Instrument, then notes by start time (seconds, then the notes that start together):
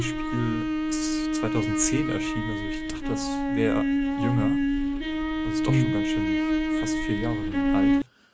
viola
0.00 D#4
3.01 C#4
5.00 D#4
7.52 C#4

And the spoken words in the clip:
Spiel. Ist 2010 erschienen, also ich dachte, das wäre jünger. Also ist doch Mhm. schon ganz schön fast vier Jahre dann alt.